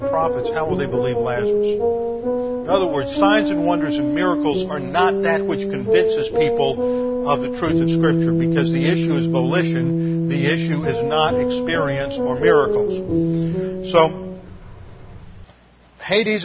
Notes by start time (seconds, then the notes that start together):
0.00 C#4
0.22 B3
0.43 A#3
0.68 F#3
0.92 B3
1.13 A#3
1.36 G#3
1.79 A#3
2.22 B3
2.69 C#4
3.14 D4
4.53 F#3
4.96 G3
5.85 A3
6.33 A#3
6.76 B3
7.67 E3
10.83 A#3
11.28 B3
11.74 C#4
12.17 B3
12.40 A3
12.63 G#3
12.85 F#3
13.08 E3
13.51 F#3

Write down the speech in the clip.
prophets, how will they believe Lazarus? In other words, signs and wonders and miracles are not that which convinces people of the truth of Scripture because the issue is volition, the issue is not experience or miracles. So, Hades